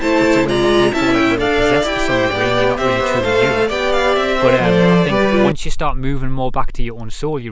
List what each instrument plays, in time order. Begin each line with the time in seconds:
0.00 cello A3, viola E4, violin C5 A5
0.45 cello G#3, viola F4, violin D5 A#5
0.92 cello C#4, viola E4, violin E5 A5
1.13 violin G5
1.38 cello D4, viola A4, violin D5 F5
1.83 cello E4, viola G4, violin G5
2.07 violin C5
2.30 cello B3, violin D5
2.77 cello C4, violin C5 E5
3.00 cello B3
3.23 cello A3, viola A4, violin F5
3.67 cello B3, viola G4, violin D5 G5
3.92 violin F5
4.15 cello C4, violin E5
4.38 viola A4, violin C5
4.48 viola A#4
4.59 cello F3, viola A4, violin D5
5.08 cello G3, viola G4, violin B4
5.31 viola F4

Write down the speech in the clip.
what's the word I'm looking here for? Like where we're possessed to some degree and you're not really truly you. But um, I think once you start moving more back to your own soul, you